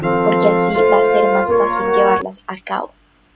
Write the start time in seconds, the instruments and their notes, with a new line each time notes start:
0.00 tuba F3, trombone C4, horn A4, trumpet F5
0.73 tuba A3, trombone F4, horn C5
1.46 tuba A#3, horn A#4, trumpet C#5
1.84 trombone F#4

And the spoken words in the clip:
porque así va a ser más fácil llevarlas a cabo.